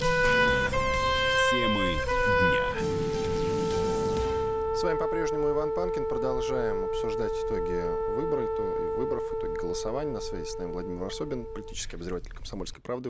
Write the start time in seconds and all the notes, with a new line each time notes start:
0.00 B4
0.71 C5
2.06 B4
2.74 A4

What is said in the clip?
Темы дня. С вами по-прежнему Иван Панкин. Продолжаем обсуждать итоги выборов, выборов, итоги голосования. На связи с нами Владимир Варсобин, политический обозреватель «Комсомольской правды».